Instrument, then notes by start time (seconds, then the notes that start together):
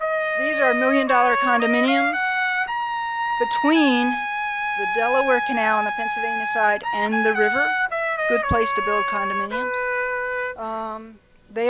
trumpet
0.00 D#5
1.07 C#5
1.59 D#5
1.87 F5
2.13 F#5
2.67 A#5
3.74 G#5
6.82 A#5
7.11 G#5
7.34 F#5
7.90 E5
8.17 D#5
8.43 C#5
9.50 B4